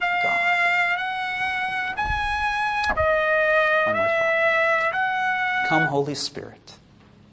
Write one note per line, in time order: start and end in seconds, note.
0.00 0.96 F5
0.96 1.94 F#5
1.96 2.94 G#5
2.96 3.93 D#5
3.93 4.92 E5
4.92 5.90 F#5